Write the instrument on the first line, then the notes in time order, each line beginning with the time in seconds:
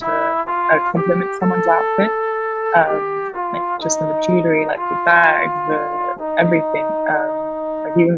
trombone
0.00 E4
0.47 F4
0.95 G4
1.41 A4
2.86 G4
3.34 F4
3.80 D#4
4.76 F4
6.18 D#4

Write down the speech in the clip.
to uh, complement someone's outfit. Um, like just in the jewelry, like the bag, the everything, um, like even